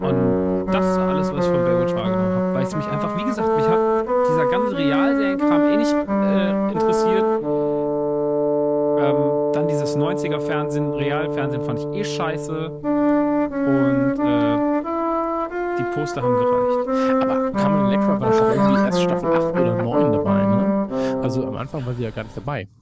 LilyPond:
\new Staff \with { instrumentName = "bassoon" } { \time 4/4 \tempo 4 = 89 fis,4 fis4 f4 fis4 | gis4 a4 b4 cis'4 | d'4 g4 a4 d4~ | d1~ |
d2. d'4 | cis'4 d'4 e'4 f'4 | b4 c'4 g4 a8 g8 | f8 e8 f8 d8 g4 c4 | }